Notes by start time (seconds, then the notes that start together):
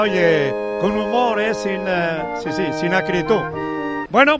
0.00 G#3 D#4 C5 G#5
1.95 F3
2.15 A#3 D4 A#4 F5
2.44 D#3 D#4 G5
3.24 F4
3.51 D#4 G4 A#5
3.76 D4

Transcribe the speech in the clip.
oye, con humor, ¿eh? sin, eh, sí, sí, sin acritud. Bueno,